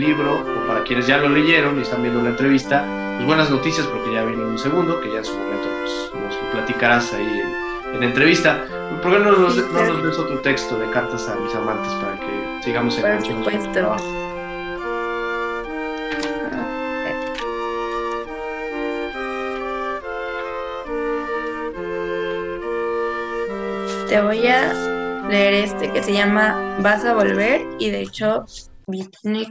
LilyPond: <<
  \new Staff \with { instrumentName = "oboe" } { \time 4/4 \tempo 4 = 69 c''8 d''8 e''4 f''4 g''4~ | g''4 e''4 f''4 g''4 | a''4 g''4 f''4 e''4 | f''4 g''2. |
a''8 g''8 f''4 g''4 a''4 | ais''4 g''2 f''8 dis''8 | d''4 c''4 d''4 e''4 | f''4 d''8 c''8 d''4 c''4 | }
  \new Staff \with { instrumentName = "viola" } { \time 4/4 g'4 c''2 b'4 | d''4 c''4 b'4 c''4~ | c''8. d''16 e''4 c''2~ | c''4 d''4 c''2~ |
c''4 d''4 ais'4 c''4 | d''4 ais'4 dis''8 d''8 c''4 | ais'4 a'4 ais'2 | a'4 g'2. | }
  \new Staff \with { instrumentName = "clarinet" } { \time 4/4 e'8 f'8 g'4 a'4 d'4 | g'2 f'4 g'4 | f'4 g'4 a'4 g'4 | f'2 e'8 d'8 e'4 |
f'2 dis'2 | f'4 dis'8 f'8 g'4 a'4 | d'8 dis'8 f'2 g'4 | c'4. b16 a16 b4 e'4 | }
  \new Staff \with { instrumentName = "bassoon" } { \time 4/4 c4 c'8 b8 a4 g4 | b4 c'4 d'4 e'4 | f'4 c'4 f4 c'4 | a4 ais8 g8 c'8 ais8 a8 g8 |
f4 ais4 dis'8 d'8 c'4 | ais4 dis'8 d'8 c'4 f'4 | ais4 f4 ais4 g4 | f4 g2 c4 | }
>>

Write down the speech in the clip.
libro o para quienes ya lo leyeron y están viendo la entrevista, pues buenas noticias porque ya viene un segundo, que ya en su momento nos, nos lo platicarás ahí en, en entrevista. ¿Por qué no nos, no nos des otro texto de cartas a mis amantes para que sigamos enganchados con tu trabajo? Ah, Te voy a leer este que se llama Vas a volver y de hecho viene